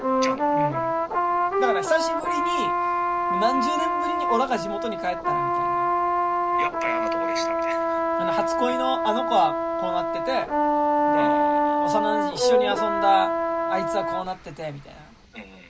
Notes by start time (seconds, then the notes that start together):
0.00 C4
0.37 D4
0.71 E4
1.14 F4
1.51 G4
1.85 E4
2.24 F4
4.49 E4
5.24 F4
6.72 E4
10.48 D4
12.36 B3
12.75 E4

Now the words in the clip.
イチャンドンね。うん。だから久しぶりに、何十年ぶりにオラが地元に帰ったらみたいな。やっぱ嫌なとこでしたみたいな。あの、初恋のあの子はこうなってて、で、幼馴染一緒に遊んだあいつはこうなってて、みたいな。